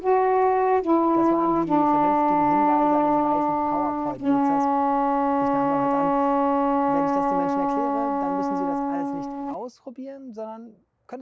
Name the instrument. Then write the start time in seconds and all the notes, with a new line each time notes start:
saxophone
0.00 F#4
0.81 E4
1.64 D4
4.15 C#4